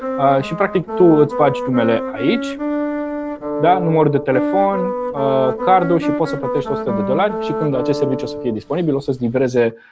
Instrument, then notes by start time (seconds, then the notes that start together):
bassoon
0.00 C4
0.38 G#3
0.86 A3
1.28 B3
1.71 C4
2.13 C#4
2.57 D4
3.39 D3
4.31 D4
4.70 B3
5.14 A3
5.56 B3
5.77 C#4
6.00 D4
6.23 C#4
6.41 B3
6.64 A3
6.86 G3
7.27 A3
7.70 D3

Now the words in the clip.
Uh, și practic tu îți bagi numele aici, da? numărul de telefon, uh, cardul și poți să plătești 100 de dolari și când acest serviciu o să fie disponibil o să-ți livreze